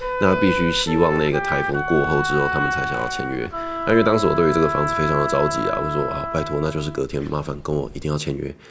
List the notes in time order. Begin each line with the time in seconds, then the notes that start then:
0.00 B4
0.86 A4
1.32 G4
1.72 F#4
3.51 E4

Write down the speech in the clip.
那他必须希望那个台风过后之后，他们才想要签约。那因为当时我对于这个房子非常的着急啊，我说好，拜托，那就是隔天，麻烦跟我一定要签约。